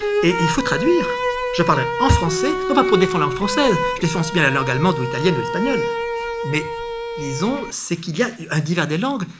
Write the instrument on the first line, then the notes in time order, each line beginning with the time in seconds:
violin
0.00 G#4
0.28 A#4
0.57 B4
1.72 A#4
2.26 F#4
3.42 B4
4.02 A#4